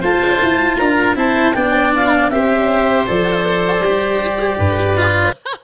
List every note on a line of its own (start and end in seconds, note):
0.00 0.40 F4
0.00 1.15 F4
0.00 0.76 C5
0.00 0.77 A5
0.42 0.79 E4
0.77 1.15 D4
0.77 1.16 A#4
0.77 1.15 A#5
1.15 1.53 C4
1.15 1.53 E4
1.15 1.55 C5
1.15 1.53 A5
1.53 2.30 B3
1.53 2.31 D4
1.53 2.31 D5
1.53 1.91 G5
1.95 2.29 F5
2.29 3.06 C4
2.29 3.06 G4
2.29 4.58 C5
2.29 3.05 E5
3.06 3.80 F3
3.06 3.82 A4
3.06 5.33 D5
3.80 4.56 G3
3.80 4.96 G4
4.58 5.33 G2
4.58 5.33 B4
4.96 5.33 F4